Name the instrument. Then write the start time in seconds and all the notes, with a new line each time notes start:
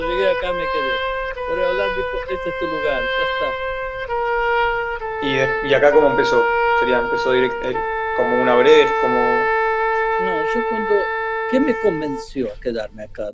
oboe
0.00 B4
0.43 C5
1.36 B4
2.26 C5
4.08 A#4
5.00 A4
5.91 A#4
7.73 A4